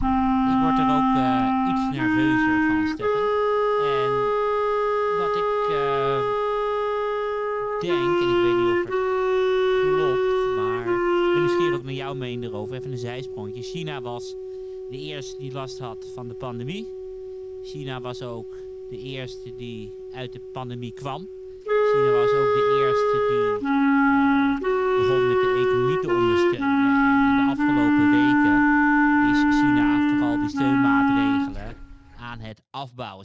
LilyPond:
\new Staff \with { instrumentName = "clarinet" } { \time 4/4 \tempo 4 = 61 c'2 dis'4 gis'4~ | gis'1 | f'4 fis'2 f'4 | fis'1~ |
fis'1~ | fis'2 gis'2 | cis'4 fis'4. f'8 cis'4 | d'2. cis'4 | }